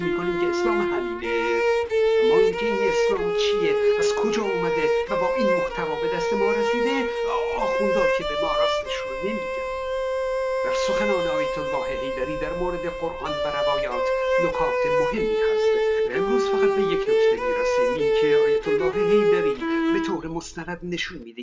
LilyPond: \new Staff \with { instrumentName = "violin" } { \time 4/4 \tempo 4 = 95 f'2 ais'4 a'4 | ais'4 gis'2 ais'4 | c''4 ais'2. | c''4 d''4 c''2~ |
c''1~ | c''4 d''4 c''4 b'4 | a'4. g'4. a'8 b'8~ | b'8 a'4 gis'16 fis'16 gis'4 e'4 | }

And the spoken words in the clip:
می‌کنیم که اسلام همینه. اما اینکه این اسلام چیه؟ از کجا اومده و با این محتوا به دست ما رسیده؟ آخوندا که به ما راستش رو نمیگن. در سخنان آیت الله هیدری در مورد قرآن و روایات نکات مهمی هست. امروز فقط به یک نکته می‌رسیم اینکه آیت الله هیدری به طور مستند نشون میده